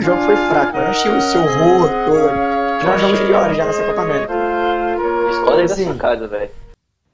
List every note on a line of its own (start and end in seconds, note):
0.00 0.71 D4
0.00 0.71 F4
0.00 0.73 F5
0.00 0.71 G#5
0.71 1.07 D#4
0.71 1.43 A#4
0.71 2.12 D#5
0.71 1.42 F#5
1.07 1.43 C#4
1.42 2.11 C4
1.42 2.85 G#4
1.42 1.78 G#5
1.78 2.14 F#5
2.11 2.83 C#4
2.11 3.55 C#5
2.11 2.85 F5
2.85 3.59 G3
2.85 3.57 A#4
2.85 4.27 D#5
3.58 4.27 G#3
3.58 4.28 G#4
3.58 3.94 C5
3.95 4.27 C#5
4.27 4.98 A3
4.27 5.71 F4
4.27 4.97 C5
4.27 4.99 F5
4.97 5.74 A#3
4.97 5.68 A#4
4.97 5.73 C#5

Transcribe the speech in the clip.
jogo foi fraco, mas não achei esse horror todo. Tinha jogos piores já nessa Copa América. Discorda aí assim, da sua casa, velho.